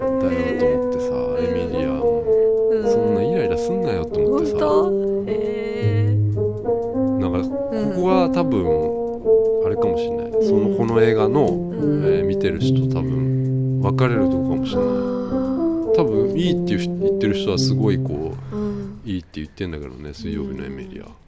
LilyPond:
\new Staff \with { instrumentName = "tuba" } { \time 4/4 \tempo 4 = 106 c'4 b2 c'8 ais8 | a4 ais2~ ais16 gis8.~ | gis16 g4 gis4 gis,4 gis8 ais16~ | ais16 c'4 cis'4 c'4 ais8.~ |
ais16 a4 ais4 a16 g8. a8 g16~ | g16 f8 d8 g4 c4.~ c16~ | c4 c'4 b4 c'8 e'8 | a8 g8 f4 g4 c4 | }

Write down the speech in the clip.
だよと思ってさ、エミリアも、うそんなイライラすんなよって思ってさ。本当？へえなんかこうん。こが多分あれかもしれない、うん。そのこの映画の、うん。うんえー見てる人多分分かれるとこかもしれない。あ多分いいっていう人言ってる人はすごいこーうん。ういいって言ってんだけどね水曜日のエミリア。